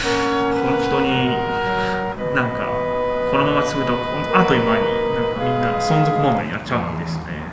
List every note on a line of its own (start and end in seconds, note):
0.00 1.09 A#3
0.00 1.09 C#4
0.00 0.54 C#5
0.00 2.15 F#5
0.54 1.07 B4
1.07 1.63 G#3
1.07 5.36 F#4
1.07 2.14 A#4
1.63 2.17 F#3
2.16 4.28 B3
2.16 6.41 B4
2.16 5.35 D#5
4.28 5.35 A#3
5.35 6.41 G#3
5.35 6.41 G#4
5.35 6.41 F5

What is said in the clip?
本当になんかこのまま続くとあっという間になんかみんな存続問題になっちゃうんですね。